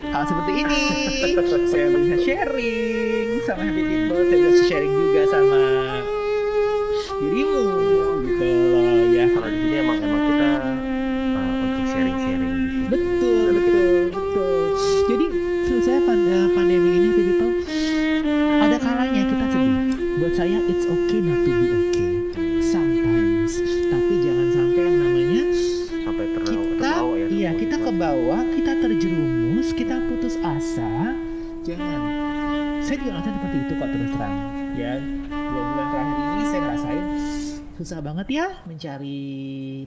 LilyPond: \new Staff \with { instrumentName = "viola" } { \time 4/4 \tempo 4 = 51 d'4 f'4 ais'4 dis'8 f'8 | g'4 gis'4 g'4 f'4 | dis'8 d'8 c'2 f'4 | g'4 f'2 dis'8 d'8 |
c'4 f'2 e'4 | f'2 e'2~ | e'2. d'4 | cis'2 d'2 | }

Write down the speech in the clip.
hal seperti ini. Saya bisa sharing sama happy people saya bisa sharing juga sama dirimu gitu loh ya Kalau di sini emang emang kita uh, untuk sharing-sharing di sini. betul kita betul betul. Jadi menurut saya pan- eh, pandemi ini happy people ada kalanya kita sedih. Buat saya it's okay not to be okay. Hmm. sometimes. Tapi jangan sampai yang namanya Sampai terbawa, kita terbawa ya. iya terbawa kita ke bawah kita terjerumus kita putus asa. Jangan. Saya juga ngerasain seperti itu kok terus terang. Ya dua bulan terakhir ini saya ngerasain susah banget ya mencari